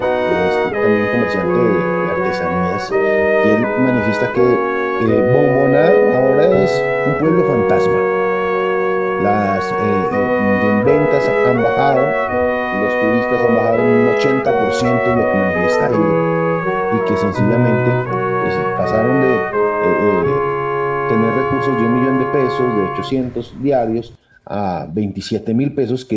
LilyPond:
<<
  \new Staff \with { instrumentName = "trumpet" } { \time 4/4 \tempo 4 = 83 fis''4 dis''4 cis''2 | dis''4 b'4 cis''4 dis''4~ | dis''4 e''4 cis''2~ | cis''2 dis''4 e''4 |
fis''8 e''8 dis''2 e''4 | fis''8 e''8 dis''4 cis''2 | b'4 cis''4 dis''4 c''4 | cis''1 | }
  \new Staff \with { instrumentName = "horn" } { \time 4/4 fis'4 b'2. | ais'4 gis'4 fis'2 | gis'2 fis'2~ | fis'4 ais'4 b'2 |
cis''4 b'2. | cis''4. b'4. ais'4 | fis'4 ais'4 a'4 gis'4~ | gis'1 | }
  \new Staff \with { instrumentName = "trombone" } { \time 4/4 dis'4 gis'2 fis'4 | dis'2 cis'4 b4~ | b2 ais2~ | ais4 fis'2 gis'4 |
fis'2. gis'4 | fis'4. gis'16 a'16 gis'4 fis'8 e'8 | dis'4 fis'2 dis'4 | f'1 | }
  \new Staff \with { instrumentName = "tuba" } { \time 4/4 b8 ais8 gis4 f4 fis4 | g4 gis4 ais4 b4 | gis4 cis4 fis2~ | fis2 b4 ais8 gis8 |
ais4 b4. ais8 gis4 | ais4 b4 e4 fis4 | b,4 fis2 gis4 | cis1 | }
>>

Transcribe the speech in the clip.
es también comerciante de artesanías, y él manifiesta que eh, Bombona ahora es un pueblo fantasma. Las eh, eh, ventas han bajado, los turistas han bajado en un 80%, es lo que manifiesta él, y que sencillamente pues, pasaron de tener recursos de un millón de pesos, de 800 diarios, a 27 mil pesos, que